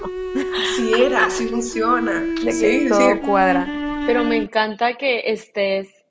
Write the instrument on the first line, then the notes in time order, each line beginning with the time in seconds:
viola
0.00 F#4
1.73 E4
3.21 C#4
3.65 D4